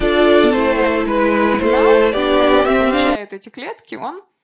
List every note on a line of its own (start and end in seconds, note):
0.00 0.53 D4
0.00 0.52 F4
0.00 1.07 A4
0.00 0.52 D5
0.52 1.05 A3
0.52 2.14 E4
0.52 1.05 C5
1.05 1.58 G#3
1.05 1.59 B4
1.05 1.62 B4
1.59 2.13 A3
1.59 2.12 A4
1.59 2.12 C5
2.12 2.65 B3
2.12 2.66 D4
2.12 3.16 G4
2.12 2.64 D5
2.64 3.16 C4
2.64 2.92 C4
2.64 2.91 E5
2.91 3.16 D4
2.91 3.16 F5